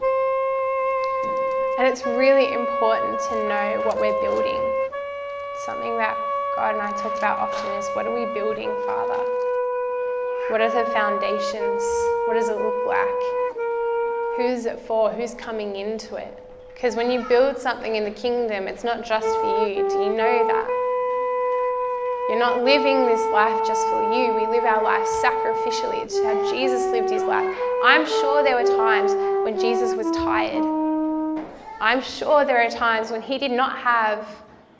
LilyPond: \new Staff \with { instrumentName = "saxophone" } { \time 4/4 \tempo 4 = 61 c''2 cis''2 | c''4 cis''2.~ | cis''8. b'2 cis''4 ais'16~ | ais'8. b'4 ais'4 b'4~ b'16~ |
b'2.~ b'8 a'8 | g'8 a'8 b'2 a'4~ | a'2~ a'8 g'8 fis'4 | b'8 a'8 g'4 fis'8 e'8 dis'4 | }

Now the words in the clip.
And it's really important to know what we're building. Something that God and I talk about often is what are we building, Father? What are the foundations? What does it look like? Who's it for? Who's coming into it? Because when you build something in the kingdom, it's not just for you. Do you know that? You're not living this life just for you. We live our life sacrificially. It's how Jesus lived his life. I'm sure there were times when Jesus was tired. I'm sure there are times when he did not have